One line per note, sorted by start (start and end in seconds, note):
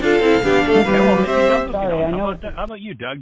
0.00 0.20 D4
0.00 0.23 F4
0.00 0.44 A4
0.00 1.26 F5
0.20 0.41 C4
0.20 0.42 E4
0.42 0.64 B3
0.42 0.84 D4
0.42 0.65 G4
0.65 0.85 A3
0.65 0.84 A4
0.84 1.25 G3
0.84 1.68 G4
0.84 1.26 B4
1.25 1.66 C4
1.25 1.68 C5
1.25 1.68 E5